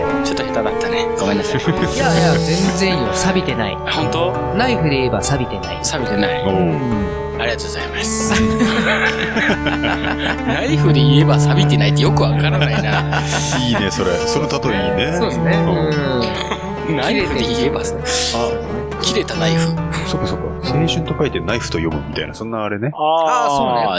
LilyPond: \new Staff \with { instrumentName = "double bass" } { \time 4/4 \tempo 4 = 90 cis'8 c'8 ais4 gis8 fis8 e4 | fis2 b,2~ | b,4 b4 gis2 | a2 d'2 |
d1~ | d4 ais4 b4 e4 | fis4 gis4 ais4 b8 ais8 | gis8 fis8 e4 fis4 b,4 | }